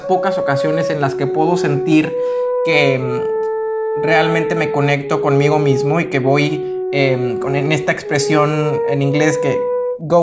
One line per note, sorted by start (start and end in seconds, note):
0.00 1.00 C#5
1.00 2.00 F#4
2.01 2.99 B4
2.99 4.99 A4
5.00 6.00 G#4
6.00 8.00 F#4
8.01 8.49 G#4
8.49 8.99 A#4
9.00 10.00 B4